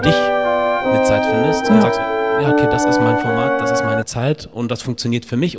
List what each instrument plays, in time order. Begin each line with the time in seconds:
0.00 tuba B3, trombone G4, horn D5, trumpet G5
0.44 trombone F4
0.81 tuba C4, trombone D#4, horn C5
1.24 horn A4
1.62 tuba C#4, trombone E4, horn A#4
2.06 horn A4
2.44 tuba D4, trombone D4, trumpet F#5
2.80 horn B4
3.22 tuba A#3, trombone C#4, horn C#5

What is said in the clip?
dich eine Zeit findest und ja. sagst, ja, okay, das ist mein Format, das ist meine Zeit und das funktioniert für mich